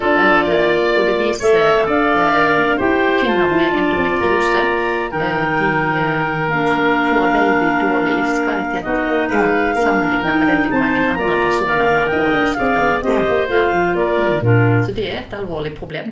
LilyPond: <<
  \new Staff \with { instrumentName = "clarinet" } { \time 4/4 \tempo 4 = 129 d''2. e''4 | f''2 g''4 a''4~ | a''4 ais''2 g''4~ | g''2 f''2~ |
f''2. dis''4 | f''2 g''4 a''4 | ais''4 f''4 g''4 f''4 | dis''4 f''4 d''4 ais'4 | }
  \new Staff \with { instrumentName = "oboe" } { \time 4/4 a'4 d''2 cis''4 | d''2 c''2 | d''2. ais'4~ | ais'1~ |
ais'2. fis'4 | b'4 ais'2 c''4 | d''2 dis''4 d''4 | c''2 ais'4 f'4 | }
  \new Staff \with { instrumentName = "clarinet" } { \time 4/4 f'2. a'4~ | a'4 ais'4 g'4 f'4~ | f'2. dis'4~ | dis'2 d'2~ |
d'2. dis'4~ | dis'4 d'4 dis'2 | f'4 ais'2 gis'4 | g'4 f'2 d'4 | }
  \new Staff \with { instrumentName = "tuba" } { \time 4/4 d'4 ais2 a4 | d'2 e'4 f'8 e'8 | d'8 c'8 ais2 dis4~ | dis2 ais2~ |
ais2. b8 ais8 | gis4 ais4 dis'8 d'8 c'4 | ais2 dis'8 d'8 c'8 b8 | c'8 ais8 a8 f8 ais4 ais,4 | }
>>